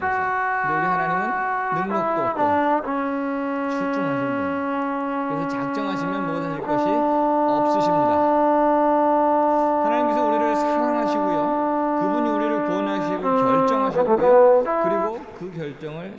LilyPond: \new Staff \with { instrumentName = "trombone" } { \time 4/4 \tempo 4 = 127 fis'1 | e'4 d'4 cis'2~ | cis'1~ | cis'2 d'2~ |
d'1~ | d'1~ | d'1 | c'4. b16 a16 b4 e'4 | }